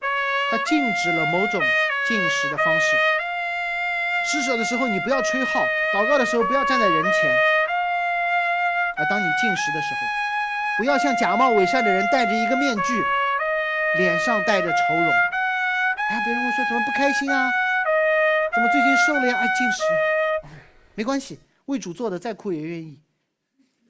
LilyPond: \new Staff \with { instrumentName = "trumpet" } { \time 4/4 \tempo 4 = 94 cis''4 f''4. dis''8 cis''4 | dis''4 f''2. | dis''2 cis''4 dis''4 | f''2 fis''4 gis''4~ |
gis''4 f''2. | cis''4 dis''2 f''4 | fis''4 gis''2 fis''4 | dis''4 f''4 fis''4 dis''4 | }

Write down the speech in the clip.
他禁止了某种进食的方式。施舍的时候，你不要吹号；祷告的时候，不要站在人前。而当你进食的时候，不要像假冒伪善的人戴着一个面具，脸上带着愁容。哎呀，别人会说怎么不开心啊？怎么最近瘦了呀？哎，进食哦，没关系，为主做的再苦也愿意。